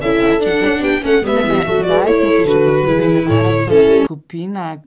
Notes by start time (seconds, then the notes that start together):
0.00 C#4 E4 A4 E5
0.40 D4 F#5
0.63 C#4
0.81 B3 G4 G5
1.01 A3 C#4 A4 F#5
1.22 G3 B3 B4 E5
1.43 E3 G4
1.64 F#3 F#4 A4
1.82 G#3 B4 D5
2.02 A3 E4 C#5
2.24 A4
2.44 D3 F#4 B4
2.84 E3 E4 G#4
3.25 A2 A4 C#5
3.67 A3 C#4 E4 A4
3.87 G3